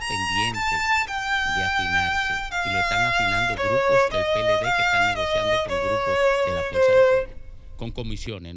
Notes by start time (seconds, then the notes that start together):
0.00 A#5
0.54 A5
1.07 G5
2.50 F5
3.57 C#5
4.11 D#5
4.63 F5
5.15 D#5
5.68 C#5
6.72 C5